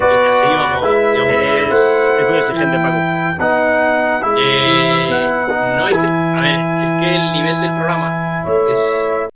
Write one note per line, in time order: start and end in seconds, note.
0.00 0.81 B3
0.00 0.82 F#4
0.00 1.68 B4
0.00 0.80 D5
0.81 1.66 G#3
0.81 3.36 E4
0.81 1.68 E5
1.68 2.51 A3
1.68 2.52 C5
1.68 2.54 F#5
2.51 3.36 E3
2.51 8.43 B4
2.51 3.39 G5
3.39 4.23 B3
3.39 4.21 D#4
3.39 4.22 F#5
4.21 4.63 G#3
4.21 5.48 E4
4.21 5.07 E5
4.63 5.05 E3
5.08 5.90 B3
5.08 5.91 F#5
5.49 5.91 D#4
5.90 8.43 E3
5.90 9.30 E4
5.90 8.44 G#5
8.43 9.30 A3
8.43 9.28 C#5
8.43 9.30 E5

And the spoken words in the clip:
y así íbamos, íbamos. Es, es muy exigente, Paco. Eh, no es... A ver, es que el nivel del programa es,